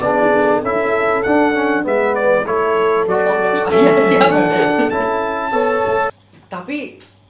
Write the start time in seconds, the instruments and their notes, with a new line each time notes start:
0.00 tuba B3, trombone D4, horn G#4, trumpet D5
0.61 tuba C#4, trombone E4, horn A4, trumpet E5
1.22 trombone D4, tuba D4, trumpet F#5
1.54 trombone C#4
1.83 tuba G#3, trombone B3, horn B4, trumpet E5
2.15 trumpet D5
2.45 tuba A3, trombone E4, horn A4, trumpet C#5
3.06 tuba F#3, trombone F#4, trumpet D5
3.69 tuba A3, trombone C#4, trumpet E5
4.29 trombone D4, tuba D4, trumpet F#5
4.90 tuba C#4, trombone E4, trumpet A5
5.51 tuba B3, trombone A4, horn C#5
5.86 tuba A3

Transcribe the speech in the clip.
sama lain. Tidak tidak bisa disalah. emang gitu. Next Ya, topic. iya siap. Tapi